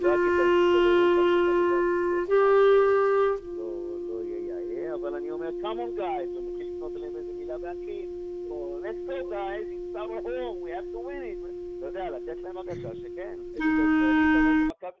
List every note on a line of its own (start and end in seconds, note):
0.00 2.26 F4
2.26 3.39 G4
3.39 13.57 F4
13.57 14.70 D#4